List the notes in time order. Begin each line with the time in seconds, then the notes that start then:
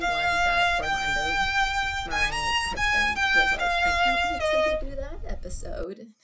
0.00 F5
0.82 G5
2.11 G#5
2.31 A#5
2.76 G#5
3.15 G5
3.59 F5
4.39 D#5